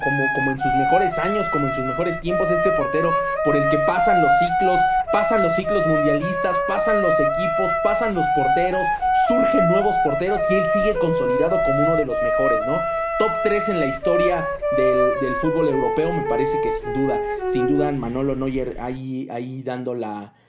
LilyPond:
\new Staff \with { instrumentName = "flute" } { \time 4/4 \tempo 4 = 107 gis''4 fis''4 e''2 | dis''4 cis''4 dis''4 f''4 | fis''4 e''4 dis''4 cis''4 | dis''4 e''4. fis''4 gis''8 |
fis''8 e''4 fis''8 e''16 fis''16 dis''4 b'8~ | b'8 e''4 dis''4 e''4.~ | e''4 d''8 cis''8 d''4 cis''8 b'8 | a'8 gis'8 a'4 gis'4 fis'4 | }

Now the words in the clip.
Como, como en sus mejores años, como en sus mejores tiempos, este portero por el que pasan los ciclos, pasan los ciclos mundialistas, pasan los equipos, pasan los porteros, surgen nuevos porteros y él sigue consolidado como uno de los mejores, ¿no? Top 3 en la historia del, del fútbol europeo, me parece que sin duda, sin duda Manolo Neuer ahí, ahí dando la